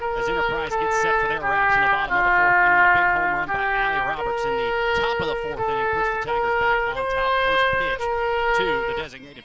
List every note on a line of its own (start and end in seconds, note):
0.00 0.70 A#4
0.70 1.40 A4
1.41 2.08 G4
2.08 3.47 F4
3.47 4.16 G4
4.17 5.57 A#4
5.57 6.26 A4
6.26 6.95 A#4
6.95 7.99 C5
7.99 9.03 A#4